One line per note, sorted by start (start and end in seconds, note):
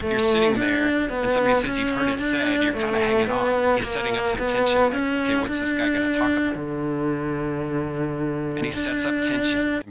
0.01 0.55 A3
0.55 1.09 D4
1.09 1.64 B3
1.66 2.18 C#4
2.18 2.73 D4
2.73 3.27 A3
3.27 3.81 B3
3.83 4.37 A#3
4.38 4.92 B3
4.92 5.46 C#4
5.47 6.55 D4
6.55 8.73 D3
8.73 9.82 D4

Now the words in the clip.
if you're sitting there and somebody says you've heard it said, you're kind of hanging on. He's setting up some tension, like, okay, what's this guy going to talk about? And he sets up tension. And